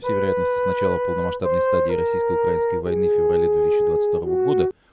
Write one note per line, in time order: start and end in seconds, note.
0.02 1.42 B4
1.42 1.89 C5
1.89 2.83 A#4
2.85 4.23 G#4
4.23 4.71 F#4